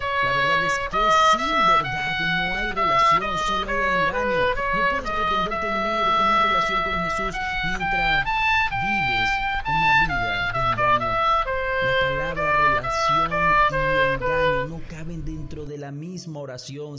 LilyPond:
\new Staff \with { instrumentName = "oboe" } { \time 4/4 \tempo 4 = 131 cis''2 dis''4 e''4 | fis''2 e''4 dis''4 | cis''4 b'4 cis''4 dis''4 | e''1 |
fis''4 g''4 a''4 g''4~ | g''4 a''4 f''4 e''8 d''8 | e''4 c''2 d''4 | e''4 d''4 c''4 b'4 | }